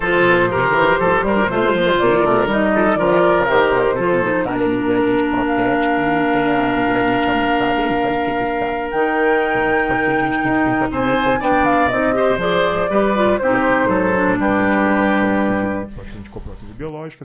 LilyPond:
<<
  \new Staff \with { instrumentName = "flute" } { \time 4/4 \tempo 4 = 121 c''1 | d''4 dis''4 d''4 c''4~ | c''4 ais'2 f''4~ | f''1~ |
f''2 g''2~ | g''2 gis''4 g''8 f''8 | dis''4 d''2 c''4~ | c''4 b'2. | }
  \new Staff \with { instrumentName = "oboe" } { \time 4/4 a'4 ais'4 a'8 ais'8 c''4~ | c''8 ais'4 a'8 ais'2 | a'4 ais'2.~ | ais'1~ |
ais'1~ | ais'2 c''4 d''4~ | d''8 c''4. b'4 g'4 | a'4 g'2. | }
  \new Staff \with { instrumentName = "clarinet" } { \time 4/4 f'4 g'2 f'4~ | f'4 dis'4 f'4 g'4 | f'8 dis'8 d'2.~ | d'1~ |
d'2 dis'2~ | dis'2. d'4 | dis'8 g'8 gis'4 g'8 f'8 dis'4~ | dis'8 d'2.~ d'8 | }
  \new Staff \with { instrumentName = "bassoon" } { \time 4/4 f4. e8 f8 g8 a8 f8 | ais8 a8 g4 f4 dis4 | f4 ais2.~ | ais1~ |
ais2 dis2~ | dis4 dis'4 c'4 b4 | c'4 f4 g4 c'4 | fis4 g2. | }
>>